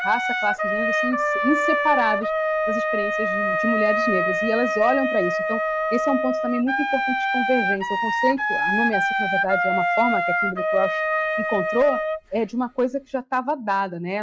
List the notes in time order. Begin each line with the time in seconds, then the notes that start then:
0.00 F#5
0.58 D#5
1.11 D5
2.21 D#5
6.66 G5
7.79 A#5
8.36 G#5
8.91 G5
9.48 F5
10.55 D#5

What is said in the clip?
Raça, classe e gênero são inseparáveis das experiências de, de mulheres negras, e elas olham para isso. Então, esse é um ponto também muito importante de convergência. O conceito, a nomeação, que na verdade é uma forma que a Kimberly Crouch encontrou, é de uma coisa que já estava dada, né?